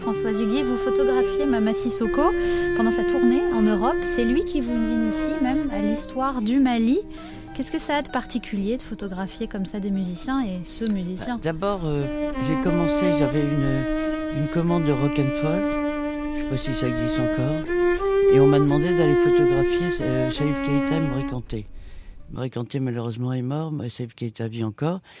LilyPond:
\new Staff \with { instrumentName = "viola" } { \time 4/4 \tempo 4 = 90 g'2. f'4~ | f'2. dis'4~ | dis'8 d'8 dis'2.~ | dis'1~ |
dis'2 d'8 c'8 d'4 | dis'2 d'2~ | d'4 dis'4. f'8 g'4 | f'2 dis'8 cis'4. | }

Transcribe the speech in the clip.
Françoise Huguet, vous photographiez Mama Sissoko pendant sa tournée en Europe. C'est lui qui vous initie même à l'histoire du Mali. Qu'est-ce que ça a de particulier de photographier comme ça des musiciens et ce musicien? D'abord, euh, j'ai commencé, j'avais une, une commande de rock and folk. Je sais pas si ça existe encore. Et on m'a demandé d'aller photographier euh, Salif Keïta et Mori Mori Kanté, malheureusement, est mort, mais Salif Keïta vit encore.